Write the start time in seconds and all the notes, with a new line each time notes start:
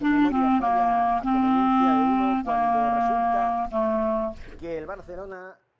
0.00 D4
0.30 C4
0.60 A#3
1.23 C4
2.44 A#3
3.71 A3